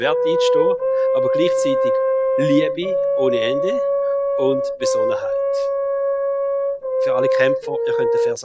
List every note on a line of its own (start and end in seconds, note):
0.00 0.78 B4
0.78 2.78 C5
2.81 4.79 C#5
4.79 5.19 C5
5.19 6.79 C#5
6.81 7.61 C5
7.62 8.36 A#4